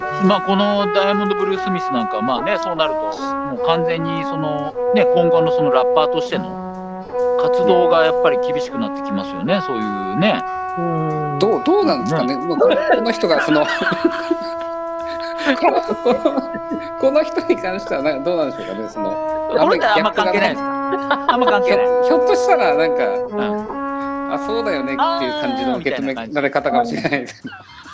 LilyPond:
\new Staff \with { instrumentName = "trombone" } { \time 4/4 \tempo 4 = 76 fis'4 gis'4 fis'4 e'8 dis'8 | cis'8 b8 cis'4 b2 | fis4 b2 cis'4 | fis'1 |
e'1~ | e'1 | dis'4 e'8 dis'8 cis'4 b4~ | b4. gis8 cis'2 | }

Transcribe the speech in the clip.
まあ、このダイヤモンド・ブルース・ミスなんか、まあね、そうなると、もう完全にその、ね、今後のそのラッパーとしての活動がやっぱり厳しくなってきますよね、そういうね。うんどうどうなんですかね、まあこのこの人がそのこのこのこの人に関してはなんかどうなんでしょうかねそのこれってあんま関係ないですか？あんま関ひょ係ない。ひょっとしたらなんか、うんあそうだよねっていう感じの受け止められ方かもしれないです